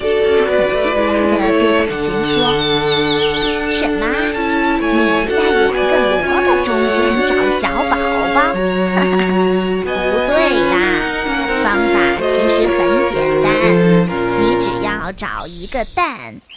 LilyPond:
<<
  \new Staff \with { instrumentName = "violin" } { \time 4/4 \tempo 4 = 128 d''2. cis''4 | fis''1~ | fis''8. g''8 a''4 gis''4 fis''8.~ | fis''16 gis''2 fis''4.~ fis''16~ |
fis''16 f''2 ais''4.~ ais''16~ | ais''4 gis''2 fis''4~ | fis''4 f''4 dis''4 cis''4 | c''2 ais'2 | }
  \new Staff \with { instrumentName = "violin" } { \time 4/4 a'4 b'2 a'4~ | a'1~ | a'2~ a'16 cis''4 a'8.~ | a'16 d''4 cis''2~ cis''8 b'16~ |
b'16 cis''2.~ cis''8.~ | cis''4 dis''4 cis''8 b'8 ais'4~ | ais'2 c''4 ais'4~ | ais'4 a'4 f'2 | }
  \new Staff \with { instrumentName = "viola" } { \time 4/4 fis'2 e'2 | d'1~ | d'4~ d'16 e'2 fis'8.~ | fis'4~ fis'16 f'4 fis'8 f'8 fis'8.~ |
fis'16 gis'2 fis'4.~ fis'16~ | fis'2 f'4. dis'8 | cis'8 dis'8 f'4 fis'8 f'4. | fis'4 f'8 dis'8 cis'2 | }
  \new Staff \with { instrumentName = "cello" } { \time 4/4 d'8 cis'8 b8 a8 gis4 a4 | d2.~ d16 d'8.~ | d'4~ d'16 cis'4 a4 d'8 cis'16~ | cis'16 b4 cis'8 b8 a4 d'8.~ |
d'16 cis'2 fis4.~ fis16~ | fis4 b4 cis'4 dis'4 | ais8 c'8 cis'4 a4 ais4 | dis4 f4 ais,2 | }
>>